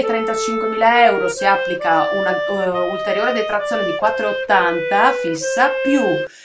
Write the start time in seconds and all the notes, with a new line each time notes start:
0.00 A4
0.90 A#4
1.36 C5
1.79 D5
2.72 D#5
3.57 D5
4.01 C5
4.48 B4
5.40 C5